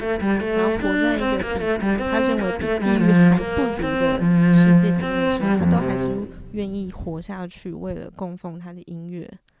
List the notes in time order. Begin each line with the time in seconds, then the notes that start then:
0.00 A3
0.21 G3
0.40 A3
0.81 D4
1.19 C4
1.41 A#3
1.60 A3
1.81 G3
1.98 C4
2.40 A#3
2.61 A3
2.81 G3
2.99 F3
3.37 A#3
3.82 C4
4.19 F3
5.01 C4
5.40 G3
5.59 F2
5.77 C3